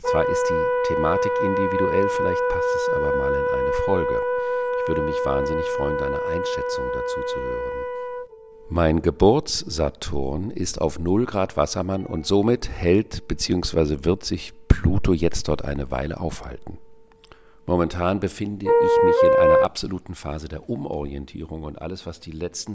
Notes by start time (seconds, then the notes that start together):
0.03 B4
8.28 A4
18.65 A#4
19.16 C5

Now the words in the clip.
Zwar ist die Thematik individuell, vielleicht passt es aber mal in eine Folge. Ich würde mich wahnsinnig freuen, deine Einschätzung dazu zu hören. Mein Geburtssaturn ist auf 0 Grad Wassermann und somit hält bzw. wird sich Pluto jetzt dort eine Weile aufhalten. Momentan befinde ich mich in einer absoluten Phase der Umorientierung und alles, was die letzten